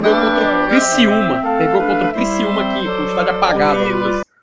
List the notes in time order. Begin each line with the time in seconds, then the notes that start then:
0.00 B3 D4 G4 D5
0.70 C4 E5
1.42 A3 A4 F5
1.77 D4 B4
2.10 G3 E4 C5 E5
2.49 C4
2.83 F#3 A4 D5
3.53 G3 G4 B4
3.87 F4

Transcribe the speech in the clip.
gol contra o. Criciúma. Fez gol contra o Criciúma aqui, com o estádio apagado a Horrível. luz.